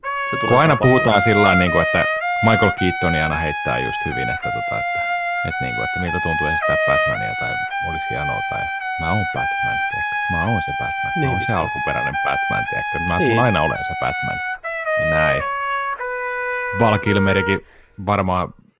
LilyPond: \new Staff \with { instrumentName = "trumpet" } { \time 4/4 \tempo 4 = 109 cis''4. dis''8 f''4 dis''4 | f''4 fis''4 gis''4. fis''8 | f''2 fis''4 gis''4 | dis''4 fis''4 g''2 |
fis''4 g''4 gis''4 g''4~ | g''4 gis''4 g''4 gis''4~ | gis''4 fis''4. e''8 dis''4 | cis''4 b'2 ais'4 | }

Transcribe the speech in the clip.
se tulee Kun aina tapahtumaan. puhutaan sillä niin kuin, että Michael Keaton aina heittää just hyvin, että, tota, että, että, niin kuin, että miltä tuntuu esittää Batmania tai oliko hienoa tai mä oon Batman, tiedätkö? Mä oon se Batman, mä Niin, oon se alkuperäinen Batman, tiedätkö? Mä Niin. aina olen se Batman ja näin. Val Kilmerikin varmaan,